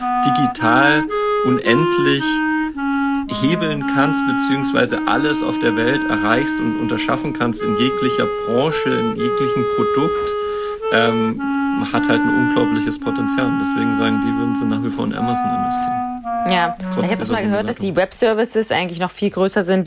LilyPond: \new Staff \with { instrumentName = "clarinet" } { \time 4/4 \tempo 4 = 111 b4 dis'4 gis'4 f'4 | dis'4 cis'4 gis4 cis'4~ | cis'4 dis'2.~ | dis'2 gis'2 |
a'4 gis'2. | a'4 cis'4 d'2 | cis'1 | b2 ais4 fis4 | }